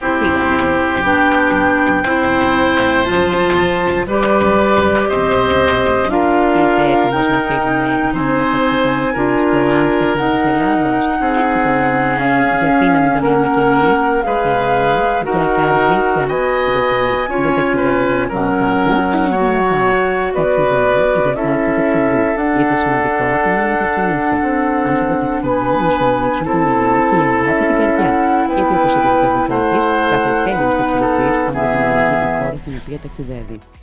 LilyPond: <<
  \new Staff \with { instrumentName = "flute" } { \time 4/4 \tempo 4 = 59 c''4 g''2 a''4 | d''4 dis''4 f''4 g''4 | gis''2 fis''2 | f''4 fis''4 f''4 fis''4 |
gis''2 fis''2 | d''4 e''4 fis''2~ | fis''4 gis''4 a''4 e''8 fis''8 | g''4 fis''2 e''4 | }
  \new Staff \with { instrumentName = "oboe" } { \time 4/4 g'2 c''2 | b'4 c''4 ais'2 | c''4 ais'2 gis'4~ | gis'4 ais'4 b'4 ais'4 |
dis''4 cis''8 b'8 ais'4 cis''4 | b'4 a'2.~ | a'4 b'4 a'2 | b'4 c''4 b'8 a'8 gis'4 | }
  \new Staff \with { instrumentName = "clarinet" } { \time 4/4 e'4 d'4 e'4 f'4 | g'2 f'4 dis'4~ | dis'4 f'4 dis'2 | cis'2 gis'4 fis'4~ |
fis'4 f'4 cis'4 fis'4~ | fis'4 e'4 d'2~ | d'2 e'2~ | e'2 dis'4 b4 | }
  \new Staff \with { instrumentName = "bassoon" } { \time 4/4 c'4 b4 c'4 f4 | g4 c'4 d'4 dis'4 | c'4 d'4 dis'4 c'4 | cis'4 ais4 gis4 dis'4 |
b4 cis'4 fis2 | b4 cis'4 d'2 | c'4 b4 c'4 cis'4 | b4 a4 b4 e4 | }
>>